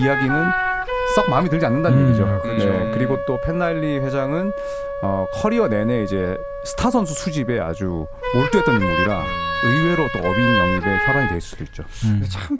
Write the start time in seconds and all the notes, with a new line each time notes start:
0.00 G#4
0.27 F#4
0.87 B4
1.45 C#5
8.22 B4
8.50 A#4
8.80 C5
9.09 C#5
10.22 C5
10.81 G#4